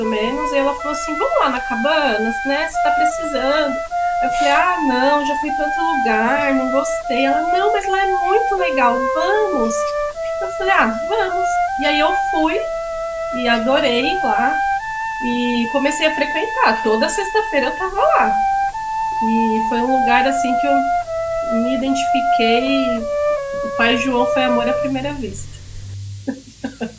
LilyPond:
\new Staff \with { instrumentName = "flute" } { \time 4/4 \tempo 4 = 77 b'4 e''4 g''4. f''8 | e''4 f''4 a''4 g''4 | e''4 f''4 g''4 c''4 | d''4 e''4. f''8 g''4 |
e''2 g''4 a''4~ | a''2. g''4 | a''4. g''8 f''4 e''4 | f''4 e''8 d''8 cis''4 d''4 | }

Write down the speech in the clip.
ou menos, e ela falou assim, vamos lá na cabana, né, você tá precisando. Eu falei, ah, não, já fui tanto lugar, não gostei. Ela, não, mas lá é muito legal, vamos. Eu falei, ah, vamos. E aí eu fui e adorei lá. E comecei a frequentar. Toda sexta-feira eu tava lá. E foi um lugar assim que eu me identifiquei. O pai João foi amor à primeira vista.